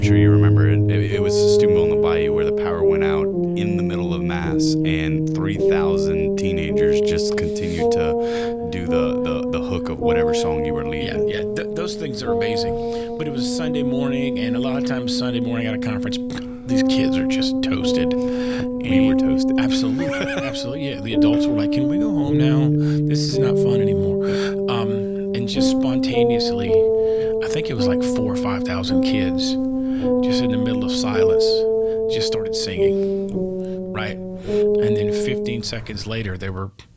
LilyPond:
\new Staff \with { instrumentName = "tuba" } { \time 4/4 \tempo 4 = 54 gis,4 gis4. g8 f4 | dis4 g4 gis4 ais4 | b4 ais4 gis4 ais4 | b2. c'4 |
b4 c'4 cis'4 d'4 | d4 g2 c'8 ais8 | a4 b4 c'4 b4 | a4. g8 fis4 gis4 | }